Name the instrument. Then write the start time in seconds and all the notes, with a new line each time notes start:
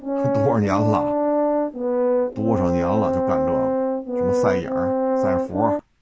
horn
0.00 C#4
0.61 D4
1.73 B3
2.34 C4
4.06 B3
4.62 C4
5.53 D4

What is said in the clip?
多少年了？多少年了就干这个？什么赛影、赛佛，